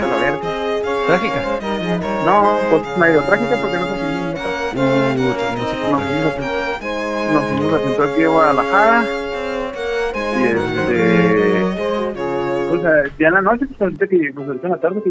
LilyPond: <<
  \new Staff \with { instrumentName = "violin" } { \time 4/4 \tempo 4 = 148 cis''4 dis''4 f''2 | dis''4 cis''4 c''4 f''4~ | f''2~ f''8. fis''4 f''16~ | f''8. fis''8 f''8 dis''4 f''4 g''16~ |
g''8. gis''2 dis''4 f''16~ | f''1 | fis''4 gis''4 fis''4 f''4 | dis''2 cis''2 | }
  \new Staff \with { instrumentName = "saxophone" } { \time 4/4 gis'2 cis''4. c''8 | ais'8 gis'8 ais'4 gis'2~ | gis'2~ gis'8. ais'4 c''16~ | c''8. ais'4. gis'4. ais'16~ |
ais'8. c''2. cis''16~ | cis''1~ | cis''4 c''4 ais'8 c''8 cis''4~ | cis''4 c''4 gis'2 | }
  \new Staff \with { instrumentName = "horn" } { \time 4/4 f'4 gis'2 cis'4 | dis'2. cis'4~ | cis'2.~ cis'8. c'16~ | c'8. cis'4 dis'4 cis'4~ cis'16~ |
cis'8. dis'2 gis'4~ gis'16~ | gis'1 | ais'4 dis'8 f'8 fis'4 gis'4 | ais'4 gis'8 fis'8 f'2 | }
  \new Staff \with { instrumentName = "cello" } { \time 4/4 cis'4 c'4 cis'8 c'8 ais8 gis8 | g8 f8 g8 dis8 gis4 cis4~ | cis4.~ cis16 cis'4 ais4 a16~ | a8. ais4 c'4 cis'4 ais16~ |
ais8. gis2. cis'16~ | cis'2. c'4 | ais4 gis4 dis4 f4 | fis4 gis4 cis2 | }
>>